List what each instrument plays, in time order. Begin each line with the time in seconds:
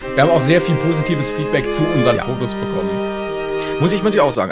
0.00 cello C4, viola D#4, violin G4 C5
0.53 cello A#3
1.09 cello G#3, violin G#4
1.63 viola F4, violin D5
2.18 cello G3, viola G4, violin A#4 D#5
3.26 cello D#3